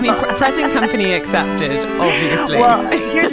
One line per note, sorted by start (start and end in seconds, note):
0.00 0.41 B3
0.00 0.20 D4
0.00 0.23 F#4
0.00 0.43 D5
0.20 0.40 G4
0.20 0.43 B4
0.42 0.82 C#4
0.42 0.63 F#4
0.42 1.25 A4
0.42 0.83 E5
0.63 0.83 E4
0.82 1.23 D4
0.82 1.63 D4
0.82 1.24 F#5
1.25 1.66 G3
1.25 1.66 B4
1.25 2.08 E5
1.63 2.04 A3
1.63 2.04 C#4
1.63 1.86 A4
1.86 2.06 G4
2.04 2.45 B3
2.04 2.47 D4
2.04 2.45 F#4
2.04 2.86 D5
2.45 2.90 G#3
2.45 2.88 B3
2.45 3.24 E4
2.86 3.24 A3
2.86 3.24 C#5